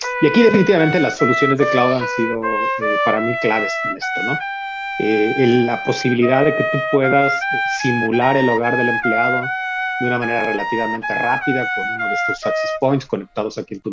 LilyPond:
\new Staff \with { instrumentName = "trumpet" } { \time 4/4 \tempo 4 = 150 b'2 fis''4 e''4 | d''4 b'4 c''4 d''4 | e''2 fis''4 g''4~ | g''2.~ g''8 dis''8~ |
dis''4. f''4 g''4 gis''8~ | gis''16 g''16 ais''4 gis''4 f''4 fis''8~ | fis''4. gis''4 ais''4 gis''8~ | gis''8 fis''4. f''4 dis''4 | }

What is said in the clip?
Y aquí definitivamente las soluciones de cloud han sido eh, para mí claves en esto, ¿no? Eh, la posibilidad de que tú puedas eh, simular el hogar del empleado de una manera relativamente rápida con uno de estos access points conectados aquí en tu